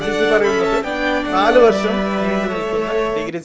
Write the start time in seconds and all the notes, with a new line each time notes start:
0.00 D4 A4 D5 F#5
0.42 C#4 E5 B5
0.63 A5
0.83 B3 D4 D5 G5
1.24 A3 F#5
1.66 G3 B4 E5
2.48 A3 A4 C#5